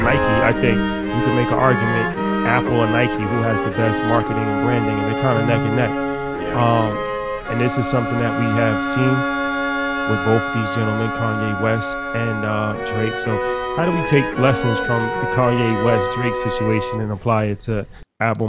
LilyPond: <<
  \new Staff \with { instrumentName = "oboe" } { \time 4/4 \tempo 4 = 113 gis'4 ais'4 c''4 cis''4 | dis''4 c''4 cis''4 dis''4 | f''1 | dis''2 f''2~ |
f''1~ | f''1 | fis''4 dis''4 gis''4 fis''4~ | fis''4 dis''2. | }
  \new Staff \with { instrumentName = "saxophone" } { \time 4/4 dis'2 gis'2 | ais'4 gis'4. g'8 gis'4~ | gis'1~ | gis'4 c''4 cis''2~ |
cis''1~ | cis''1~ | cis''4 b'2 cis''8 b'8 | ais'4 b'2. | }
  \new Staff \with { instrumentName = "cello" } { \time 4/4 c'4 dis'2 f'4 | dis'2 cis'4 dis'4 | cis'1 | dis'4 gis'2.~ |
gis'1~ | gis'1 | fis'2 e'8 dis'8 cis'4 | fis'1 | }
  \new Staff \with { instrumentName = "double bass" } { \time 4/4 gis4 g4 gis4 g8 f8 | g4 gis4 ais4 c'4 | cis'2 cis4 cis'4 | c'4 gis4 cis'2~ |
cis'1~ | cis'1 | ais4 b4 gis4 ais4 | gis8 fis8 b2. | }
>>